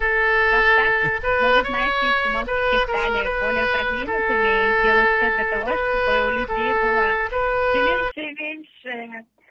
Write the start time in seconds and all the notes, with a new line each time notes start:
0.00 A4
1.23 B4
1.63 C#5
2.46 B4
2.87 A#4
3.24 B4
4.07 A4
5.65 B4
6.48 A4
7.31 B4